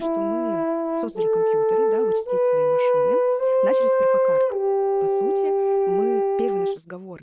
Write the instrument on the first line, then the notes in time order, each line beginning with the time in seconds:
horn
0.00 E4
1.15 A4
2.26 B4
3.40 C5
4.50 G4